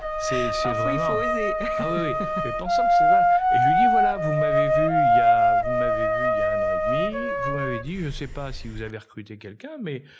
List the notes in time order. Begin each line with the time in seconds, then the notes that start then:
0.00 D#5
2.64 F5
3.37 F#5
4.13 D#5
4.88 F5
5.62 D#5
7.11 C#5